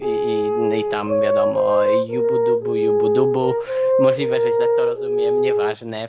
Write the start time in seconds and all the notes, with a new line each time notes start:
0.00 G#4
1.06 C#5
1.53 C5
2.08 A#4
2.61 G#4
3.39 A#4
3.66 C5
4.17 A#4
4.95 G#4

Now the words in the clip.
i, i, i tam wiadomo jubudubu, jubudubu. Możliwe, że źle to rozumiem, nieważne.